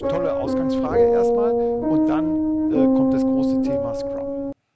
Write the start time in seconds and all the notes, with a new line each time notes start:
0.02 C#4
0.45 C4
0.91 A#3
1.81 D#4
2.74 C4
3.64 C#4